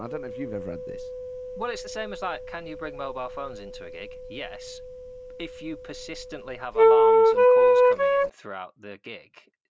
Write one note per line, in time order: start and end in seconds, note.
0.00 6.73 B4
6.74 7.34 A4
7.34 7.95 B4
7.95 8.26 C#5